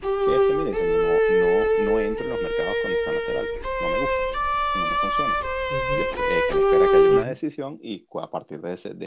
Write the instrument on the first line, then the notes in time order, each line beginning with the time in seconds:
viola
0.02 G4
0.72 A4
2.17 A#4
3.63 C5
4.33 D5
5.42 C5
6.16 B4
6.51 G4